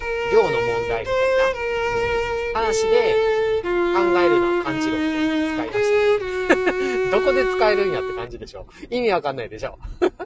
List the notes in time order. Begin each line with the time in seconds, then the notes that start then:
0.00 A#4
1.05 C5
1.53 A#4
2.61 A4
3.63 F4
4.65 D#4
5.72 G#4
6.20 F#4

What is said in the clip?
量の問題みたいな、うん、話で考えるのは漢字論をね、使いましたね。どこで使えるんやって感じでしょ意味わかんないでしょ